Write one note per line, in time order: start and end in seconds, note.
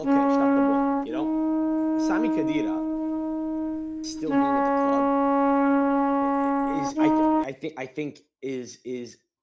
0.00 1.04 C#4
1.04 4.24 D#4
4.24 6.92 C#4
6.92 7.44 D#4